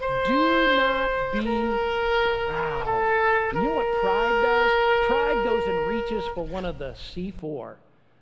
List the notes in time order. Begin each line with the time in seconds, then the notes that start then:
0.00 C5
1.44 A#4
2.85 A4
3.54 A#4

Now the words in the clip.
do not be proud. And you know what pride does? Pride goes and reaches for one of the C4